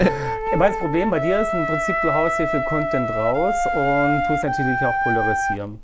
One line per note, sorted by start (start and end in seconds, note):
0.02 1.13 A4
1.13 3.33 E5
3.33 4.44 F5
4.45 5.56 G5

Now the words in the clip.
ich meine, das Problem bei dir ist im Prinzip, du haust sehr viel Content raus und tust natürlich auch polarisieren.